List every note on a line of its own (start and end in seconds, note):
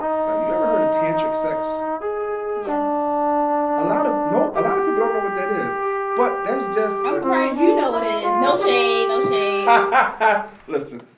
0.00 2.00 D#4
2.00 2.67 G#4
2.67 4.52 D4
4.55 7.21 G4
7.21 7.55 C4
7.55 7.88 D4
7.91 8.22 E4
8.22 8.56 F4
8.60 9.95 G4